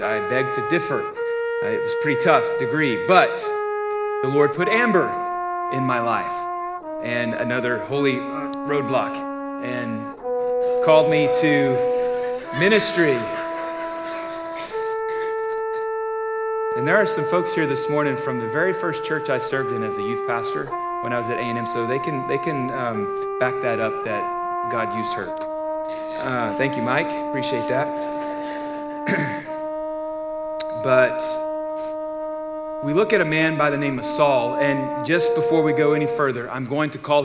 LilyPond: \new Staff \with { instrumentName = "trombone" } { \time 4/4 \tempo 4 = 53 gis'4 ais'2 gis'4 | f'2 dis'4 cis'4~ | cis'4 b2 e'4~ | e'4 a'2.~ |
a'4~ a'16 g'4 f'4.~ f'16~ | f'16 g'4 f'4 dis'4 d'8.~ | d'2 dis'2~ | dis'2 d'4 ais4 | }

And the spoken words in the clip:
I beg to differ. Uh, it was pretty tough degree. But the Lord put Amber in my life and another holy roadblock and called me to ministry. And there are some folks here this morning from the very first church I served in as a youth pastor when I was at A&M, so they can, they can um, back that up that God used her. Uh, thank you, Mike. Appreciate that. but we look at a man by the name of Saul, and just before we go any further, I'm going to call